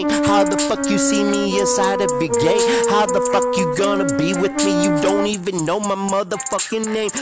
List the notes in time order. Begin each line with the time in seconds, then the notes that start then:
0.00 D4
0.72 C#4
1.48 B3
2.29 A#3
3.03 B3
3.76 C#4
4.53 D4